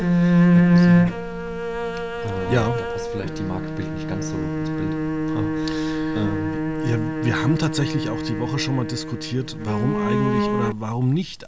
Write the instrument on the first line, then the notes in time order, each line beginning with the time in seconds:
cello
0.00 F3
1.08 A#3
3.23 D#3
9.66 G#3